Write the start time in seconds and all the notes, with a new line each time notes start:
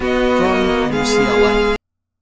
0.00 B3 F#4 D#5
0.46 A#3
0.89 G#3 G#4 F5